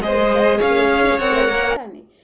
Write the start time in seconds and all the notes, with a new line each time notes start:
0.00 G#3 G#4 C5 D#5
0.58 C#4 C#5 F5
1.19 C4 A#4 F#5
1.48 A#3